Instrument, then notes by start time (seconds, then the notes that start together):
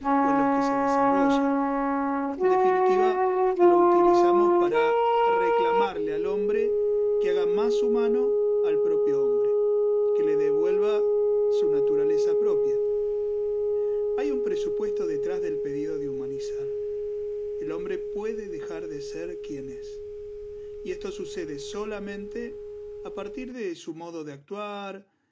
saxophone
0.00 C#4
2.37 F#4
3.54 F4
4.71 A#4
5.90 G#4